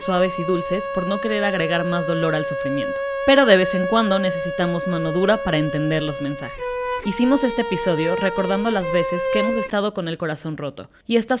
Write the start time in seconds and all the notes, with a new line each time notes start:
0.00 C#5
6.58 B4
7.03 A#4
8.80 C5